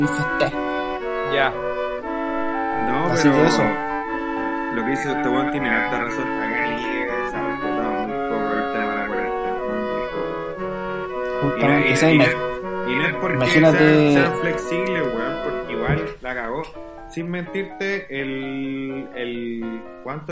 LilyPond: <<
  \new Staff \with { instrumentName = "flute" } { \time 4/4 \tempo 4 = 119 b'4 fis''4 e''4 d''4 | e''4 g''4 fis''4. g''8 | a''4. g''8 fis''4 gis''4 | a''2 gis''4 fis''4 |
f''2 fis''4 dis''4 | cis''2 dis''4 e''4 | dis''4 cis''4 dis''4 e''4 | fis''8 e''8 dis''4 e''4 cis''4 | }
  \new Staff \with { instrumentName = "oboe" } { \time 4/4 fis'4 b'4 cis''4 b'4 | a'1~ | a'2. b'4 | a'2 d''8 cis''4 b'8 |
cis''2. b'4~ | b'4 ais'4 b'4 cis''4 | b'4 ais'4 b'2 | cis''4 b'2. | }
  \new Staff \with { instrumentName = "clarinet" } { \time 4/4 d'8 e'8 fis'2. | e'2 d'2 | e'2 d'4 b4 | e'4 d'8 e'8 fis'8 f'8 fis'4 |
gis'2 fis'2 | gis'4 fis'2.~ | fis'2. gis'4 | fis'2 e'8 fis'8 gis'4 | }
  \new Staff \with { instrumentName = "bassoon" } { \time 4/4 b8 cis'8 d'4 ais4 b4 | cis'2 d'2 | cis'2 d'2 | cis'4 d'8 cis'8 b8 cis'8 d'4 |
cis'2 ais4 b4 | e4 fis4 b4 ais4 | b4 fis4 b4 ais8 gis8 | ais4 b4 gis4 e4 | }
>>